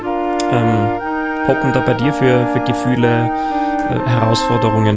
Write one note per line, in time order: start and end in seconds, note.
0.00 1.00 D4
0.00 0.98 F4
0.00 3.97 A#4
0.00 0.99 F5
0.99 1.97 D#4
0.99 1.99 D#4
0.99 1.97 G5
1.97 2.95 A#3
1.97 2.96 D4
1.97 2.99 G#5
2.96 3.45 D#4
2.96 4.94 D#4
2.96 3.94 G5
3.49 3.95 D4
3.94 4.93 C4
3.94 4.94 C5
3.94 4.92 A5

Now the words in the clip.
ähm, poppen da bei dir für, für Gefühle, äh, Herausforderungen